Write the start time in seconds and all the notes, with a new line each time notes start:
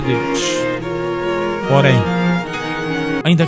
0.00 A#3 C#4 F4 A#4
0.39 D#4 C5
0.81 F4 A#4 C#5
1.21 G#3
1.60 F#3 A#3 D#5
2.02 F3 F5
2.41 D#3 D#4 F#5
2.86 C#4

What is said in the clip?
Deus. Porém, ainda